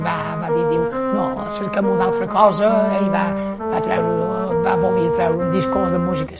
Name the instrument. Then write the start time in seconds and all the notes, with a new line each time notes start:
bassoon
0.00 G#3
0.46 A#3
0.91 C4
1.35 G#3
1.81 A#3
2.26 G#3
2.67 G3
3.58 A3
4.48 A#3
5.37 C4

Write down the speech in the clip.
va, va dir, diu, no, cerquem una altra cosa, ell va, va, treure, va voler treure un disco de música